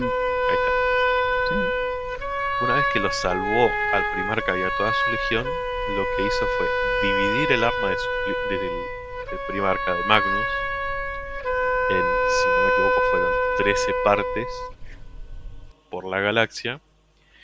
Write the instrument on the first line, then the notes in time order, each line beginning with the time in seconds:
oboe
0.00 B4
2.20 C#5
3.29 G#4
4.37 C#5
5.43 B4
9.26 C#5
11.43 B4